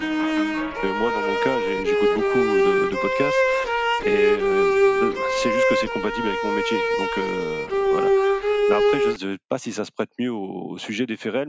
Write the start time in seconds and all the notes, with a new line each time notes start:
0.00 D#4
0.75 A#4
1.84 G#4
2.18 G4
2.92 C5
3.65 A#4
4.02 G#4
4.39 G4
5.15 C5
5.85 A#4
7.69 G4
8.41 G#4